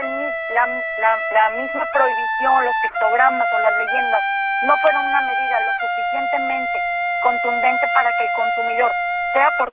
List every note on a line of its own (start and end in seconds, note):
0.00 1.93 E5
1.93 2.89 A5
2.94 3.87 F5
3.87 5.78 G5
5.78 9.66 F5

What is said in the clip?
el, la, la, la misma prohibición, los pictogramas o las leyendas no fueron una medida lo suficientemente contundente para que el consumidor, sea por